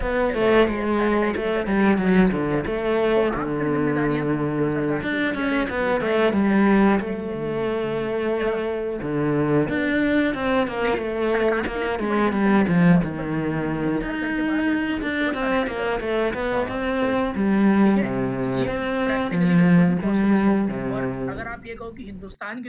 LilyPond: \new Staff \with { instrumentName = "cello" } { \time 4/4 \tempo 4 = 90 b8 a8 gis4 a8 g8 fis8 d8 | a4 d2~ d8 d'8 | cis'8 b8 a8 g4 a4.~ | a4. d4 d'4 c'8 |
ais8 a4 ais8 gis8 g8 f8 dis8~ | dis4 dis'4. d'8 c'8 ais8 | a8 b8 c'4 g4 c4 | c'4 f4 g4 c4 | }